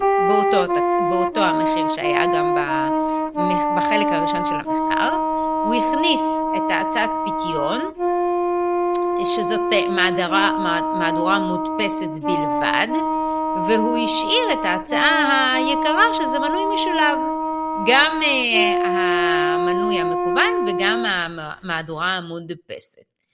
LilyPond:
\new Staff \with { instrumentName = "saxophone" } { \time 4/4 \tempo 4 = 91 g'4 f'4 dis'4 f'4 | dis'4 d'2 dis'4~ | dis'1 | f'2.~ f'8 dis'8~ |
dis'2~ dis'8 d'4 dis'8~ | dis'2~ dis'8 d'4 dis'8~ | dis'1 | f'1 | }